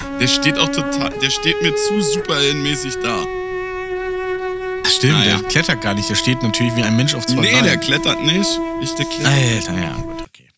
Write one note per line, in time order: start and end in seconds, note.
0.01 1.11 C#4
1.11 2.22 G#4
2.22 5.55 F#4
5.56 10.25 E4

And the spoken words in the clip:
Der steht auch total, der steht mir zu superheldenmäßig da. Ach, stimmt, Ah, der ja. klettert gar nicht. Der steht natürlich wie ein Mensch auf zwei Nee, Beinen. der klettert nicht. Ich, der klettert. Alter, ja, gut, okay.